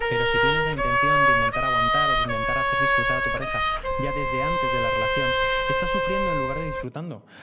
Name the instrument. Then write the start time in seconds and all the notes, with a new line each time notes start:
oboe
0.00 A#4
0.76 C#5
1.52 D#5
2.28 C#5
3.40 D#5
3.83 C5